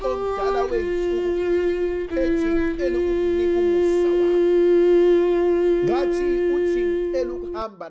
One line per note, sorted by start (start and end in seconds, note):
0.00 0.69 G4
0.70 2.08 F4
2.10 2.78 E4
2.78 7.61 F4